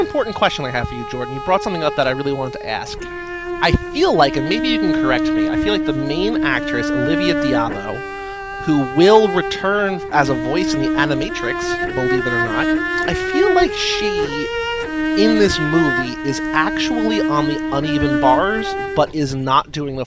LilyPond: \new Staff \with { instrumentName = "cello" } { \time 4/4 \tempo 4 = 101 gis'1~ | gis'4 f'2 dis'4~ | dis'2. d'4~ | d'4 g'2.~ |
g'4 dis'2 f'4 | fis'8 f'8 dis'8 f'8 fis'4 gis'4 | ais'4 dis'4 f'4 dis'4~ | dis'2 d'4 g'4 | }